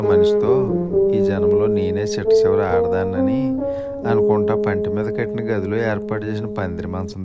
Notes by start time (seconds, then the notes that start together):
0.01 G#3
0.45 G3
0.67 F3
0.91 G3
1.35 G#3
2.24 A3
2.70 A#3
3.14 C4
3.58 C#4
4.02 G#3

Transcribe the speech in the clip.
మనిషితో? ఈ జన్మలో నేనే చిట్ట చివరి ఆడదానని అనుకుంటా పంటి మీద కట్టిన గదిలో ఏర్పాటు చేసిన పందిరి మంచం